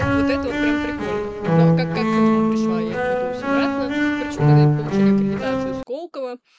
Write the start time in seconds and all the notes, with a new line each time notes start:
0.00 C#4
0.50 D4
0.99 G#3
1.46 E3
1.94 A3
2.92 B3
3.41 C#4
3.89 D4
4.39 D3
4.89 G3
5.38 C4